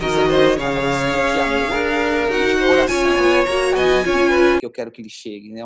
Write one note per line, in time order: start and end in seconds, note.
0.00 0.57 D#3
0.00 0.58 F#4
0.00 0.28 A#4
0.00 0.58 D#5
0.28 0.56 C5
0.56 1.14 C#3
0.56 2.29 G#4
0.56 1.71 C#5
0.56 2.31 F5
1.14 1.72 C#4
1.71 2.28 D4
1.71 2.57 A#4
2.28 2.85 D#4
2.28 2.87 F#4
2.28 2.87 F#5
2.59 2.88 C5
2.87 3.17 C#4
2.87 3.45 F4
2.87 3.75 C#5
2.87 3.45 G#5
3.17 3.46 B3
3.45 3.74 A#3
3.45 4.04 F#4
3.45 3.74 A#5
3.74 4.03 B3
3.74 4.03 D#5
3.74 4.60 G#5
4.04 4.60 C#4
4.04 4.60 F4
4.04 4.29 C#5
4.29 4.58 B4